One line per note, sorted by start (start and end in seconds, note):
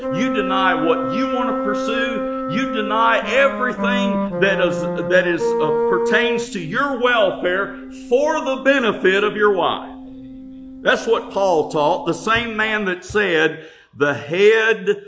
0.00 3.21 C4
3.21 3.75 G#3
3.75 4.29 G3
4.29 5.36 F3
5.38 6.44 A#3
6.44 12.83 C4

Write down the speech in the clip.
You deny what you want to pursue. You deny everything that is, that is, uh, pertains to your welfare for the benefit of your wife. That's what Paul taught. The same man that said, the head